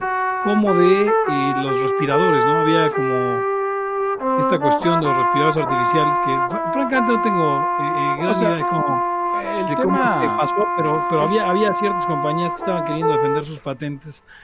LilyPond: \new Staff \with { instrumentName = "trombone" } { \time 4/4 \tempo 4 = 143 fis'4. g'4 a'8 fis'4 | g'4 a'2 g'4~ | g'2 c'4 d'8 e'8 | f'4~ f'16 e'16 f'2 e'8~ |
e'8 f'2. e'8~ | e'8 f'2 e'4 f'8~ | f'1~ | f'2 e'4 a'4 | }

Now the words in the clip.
como de eh, los respiradores, ¿no? Había como esta cuestión de los respiradores artificiales que francamente no tengo eh, gran idea de cómo, el tema... pasó, pero, pero había, había ciertas compañías que estaban queriendo defender sus patentes